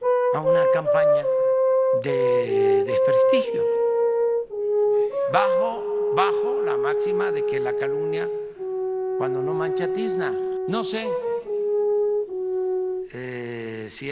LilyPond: \new Staff \with { instrumentName = "horn" } { \time 4/4 \tempo 4 = 147 b'4 c''4 d''4 c''4~ | c''4 b'4 g'4 c''4~ | c''8 ais'2~ ais'8 gis'4~ | gis'8 cis''8 c''4 gis'2~ |
gis'1~ | gis'4 fis'2.~ | fis'2. b'8 ais'8 | gis'2 fis'2 | }